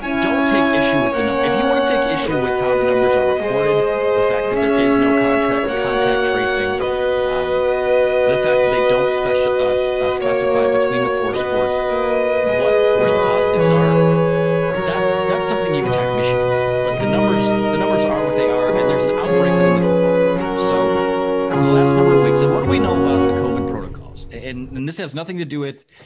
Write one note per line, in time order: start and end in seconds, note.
0.00 1.11 C#4
0.00 1.13 E4
0.00 2.26 C#5
0.00 1.13 G#5
1.11 2.25 A#3
1.11 2.30 C#4
1.11 2.26 F#5
2.26 3.40 B3
2.26 3.41 F#4
2.26 3.39 B4
2.26 4.55 D#5
3.40 4.50 G#3
3.40 5.67 G#4
3.40 4.56 C5
4.50 5.63 C#4
4.50 5.67 E5
4.57 6.80 C#5
5.67 6.80 A#3
5.67 12.47 F#4
5.67 6.80 F#5
6.80 10.20 B3
6.80 10.19 B4
6.80 10.19 D#5
10.20 11.33 A#3
10.20 11.33 C#5
11.33 11.89 B3
11.33 14.73 B4
11.33 13.59 D#5
11.89 12.46 A#3
12.46 13.02 G#3
12.46 14.73 G#4
13.03 13.57 F#3
13.57 14.70 E3
13.57 15.85 C#5
14.74 15.85 F#3
14.74 16.99 F#4
14.74 15.82 A#4
15.82 16.98 B2
15.82 16.96 B4
15.82 18.12 D#5
16.99 18.10 G3
16.99 19.25 D#4
16.99 18.12 A#4
18.10 18.67 G#3
18.10 20.39 G#4
18.16 19.24 B4
18.69 19.26 F#3
19.24 20.38 F3
19.24 22.08 C#4
19.24 19.80 C#5
19.82 20.38 B4
20.38 21.51 F#3
20.38 21.51 F#4
20.38 21.50 A#4
21.50 22.63 C#3
21.50 22.64 F4
21.50 22.64 G#4
22.08 22.65 B3
22.63 23.76 F#2
22.63 23.79 A#3
22.63 23.77 C#4
22.63 23.78 F#4